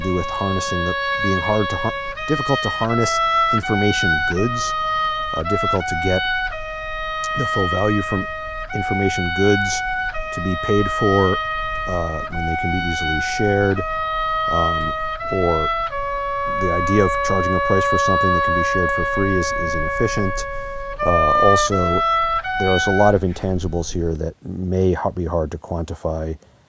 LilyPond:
\new Staff \with { instrumentName = "oboe" } { \time 4/4 \tempo 4 = 83 cis''2. dis''4 | e''4 fis''4 dis''4. e''8 | fis''4 dis''2. | fis''2 dis''2~ |
dis''4 fis''2 dis''4~ | dis''4 e''4 cis''2~ | cis''1~ | cis''4 d''4 e''4 fis''4 | }